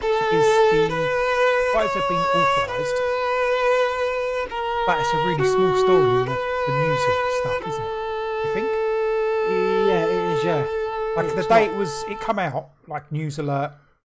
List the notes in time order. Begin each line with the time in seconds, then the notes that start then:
0.01 A4
0.89 B4
1.79 C#5
2.67 B4
4.50 A#4
5.38 F#4
6.26 B4
7.62 A4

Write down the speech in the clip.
is the Pfizer being authorised, but it's a really small story in the, the news of stuff, isn't it? You think? Yeah, it is. Yeah, Like Yeah, the it's day not- it was, it come out like news alert.